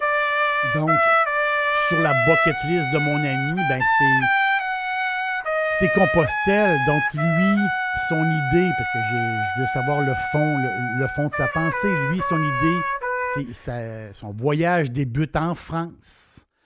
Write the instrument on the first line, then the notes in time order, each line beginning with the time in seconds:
trumpet
0.00 D5
0.86 E5
1.25 D5
2.08 E5
2.50 F#5
3.56 G5
3.79 A5
4.21 G5
4.60 F#5
5.45 D#5
6.27 G#5
7.16 E5
7.56 F#5
11.31 D5
11.52 C#5
11.72 B4
12.19 C#5
13.01 B4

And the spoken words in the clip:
Donc, sur la bucket list de mon ami, ben c'est c'est Compostelle. Donc lui, son idée, parce que je veux savoir le fond, le, fond de sa pensée. Lui, son idée, c'est son voyage débute en France.